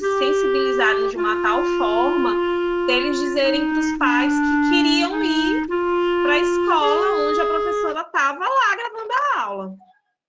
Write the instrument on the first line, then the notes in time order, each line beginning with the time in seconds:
clarinet
0.00 G4
1.14 F4
3.40 D#4
3.98 D4
5.09 D#4
5.68 F4
6.80 G#4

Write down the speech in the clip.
se sensibilizarem de uma tal forma deles dizerem para os pais que queriam ir para a escola onde a professora estava lá gravando a aula.